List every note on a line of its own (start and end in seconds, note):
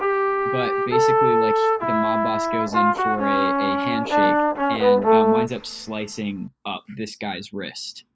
0.00 0.90 G4
0.90 1.80 A4
1.80 2.71 E4
2.73 2.96 F4
2.97 3.18 F#4
3.18 4.09 C#4
4.10 4.55 D4
4.56 4.78 C#4
4.79 5.02 B3
5.02 5.48 A3